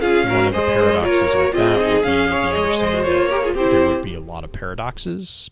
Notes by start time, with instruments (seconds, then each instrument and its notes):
0.00 cello C#4, viola F4, violin G#4 F5
0.27 viola F#4, violin A#4
0.51 cello G#3, viola G#4, violin C5 D#5
1.01 cello A#3, viola F4, violin A#4 C#5
1.30 viola F#4
1.51 cello C4, viola F4, violin G#4 D#5
1.80 viola D#4
2.02 cello C#4, viola C#4, violin F5
2.27 viola G#4, violin C#5
2.52 cello G#3, violin D#5
2.78 violin C5
2.93 viola F#4
3.02 cello A#3, viola F4, violin C#5
3.29 viola G4, violin A#4
3.42 viola F4, violin G#4
3.54 cello C4, viola E4, violin G4 C5